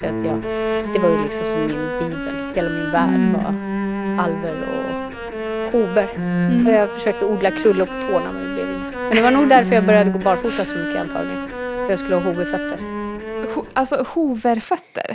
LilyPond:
\new Staff \with { instrumentName = "cello" } { \time 4/4 \tempo 4 = 141 a,4 a4 gis4 a4 | b4 cis'4 d'4 fis4 | g2~ g8 c'4. | ais8 a4 ais4 f4 ais8~ |
ais4. dis'8 cis'8 c'4 cis'8~ | cis'4 b8 a8 gis8 fis4. | b8 cis'8 d'4 cis'4 b4 | cis'4 d'4 gis4 a4 | }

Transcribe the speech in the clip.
Så att jag, det var ju liksom som min bibel. Hela min värld mm. var alver och hober. Mm. Och jag försökte odla krullor på tårna men det blev inga. Men det var nog därför jag började gå barfota så mycket antagligen. För jag skulle ha hoberfötter. Ho alltså hoverfötter?